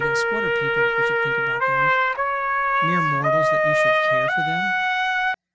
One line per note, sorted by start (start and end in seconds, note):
0.00 1.60 A#4
1.60 2.14 C5
2.16 3.22 C#5
3.22 4.28 D#5
4.28 5.34 F#5